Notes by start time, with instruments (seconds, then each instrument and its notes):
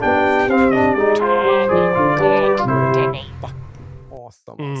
0.00 tuba B3, trombone D4, horn G4, trumpet G5
0.47 tuba C4, trombone C4, trumpet F5
0.70 trombone D4, trumpet D#5
0.94 tuba G#3, trombone D#4, trumpet D5
1.20 trombone F4, horn C5, trumpet C5
1.42 tuba G3
1.48 trombone G4
1.68 tuba F3, trombone G#4, trumpet D5
1.94 tuba D3, trombone F4
2.15 tuba G3, trombone D4, horn B4
2.43 trombone G4
2.57 trombone F4
2.63 tuba C3, trombone E4, horn G4, trumpet C5